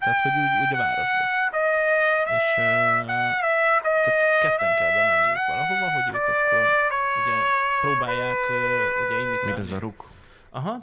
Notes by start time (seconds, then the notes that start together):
0.00 G5
0.73 F#5
1.52 D#5
2.26 E5
3.07 F#5
3.42 E5
3.84 D#5
4.58 E5
5.35 F#5
6.13 D5
6.90 C#5
8.06 B4